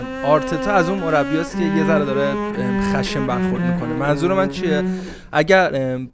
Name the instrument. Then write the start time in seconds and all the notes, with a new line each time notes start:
cello
0.00 C4
0.98 C#4
1.53 G3
2.03 G#3
2.54 G3
3.08 G#3
3.29 F#3
3.57 F3
3.79 D#3
4.07 C#3
4.55 F#3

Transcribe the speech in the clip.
آرتتا از اون مربیاست که یه ذره داره خشم برخورد می‌کنه. منظور من چیه؟ اگر